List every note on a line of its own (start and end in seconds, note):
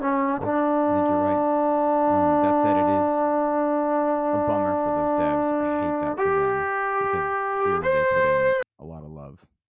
0.00 0.41 C#4
0.42 6.17 D4
6.17 7.82 G4
7.82 8.63 C5